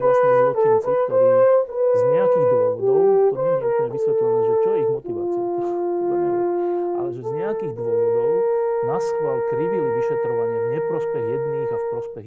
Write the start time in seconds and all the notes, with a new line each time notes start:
0.00 B4
0.54 A4
0.84 B4
1.10 C5
1.68 B4
2.79 G4
3.35 C5
3.61 A#4
3.90 A4
5.04 F4
7.22 A4
7.76 A#4